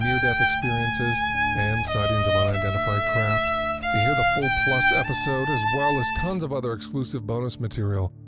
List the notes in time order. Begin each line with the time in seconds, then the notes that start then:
0.00 G5
0.62 G#5
1.87 D#5
2.53 E5
3.82 F5
4.42 G5
5.04 A5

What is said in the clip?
near death experiences and sightings of unidentified craft. To hear the full Plus episode, as well as tons of other exclusive bonus material,